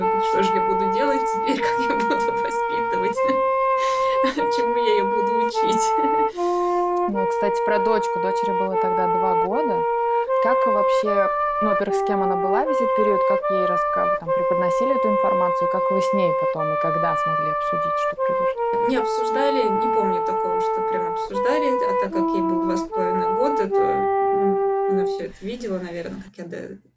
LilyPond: \new Staff \with { instrumentName = "saxophone" } { \time 4/4 \tempo 4 = 76 a'2 ais'2 | c''4. ais'4. a'4 | f'4 ais'2 a'4 | ais'4 c''4 d''4 g'4 |
c''4 d''4 c''2~ | c''4 d''2 c''8 ais'8 | a'2. b'4 | e'4 a'4 g'2 | }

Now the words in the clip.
что же я буду делать теперь, как я буду воспитывать, чему я ее буду учить. Ну, кстати, про дочку. Дочери было тогда два года. Как вообще ну, во-первых, с кем она была весь этот период, как ей раска... там, преподносили эту информацию, как вы с ней потом и когда смогли обсудить, что произошло? Не обсуждали, не помню такого, что прям обсуждали, а так как ей было два с половиной года, то ну, она все это видела, наверное, как я